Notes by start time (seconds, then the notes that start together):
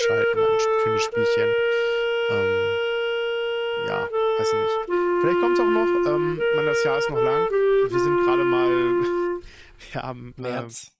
0.00 A#4
0.34 A4
1.12 A#4
4.10 A4
4.88 F4
6.36 A#4
7.12 A4
7.50 G4
7.90 F4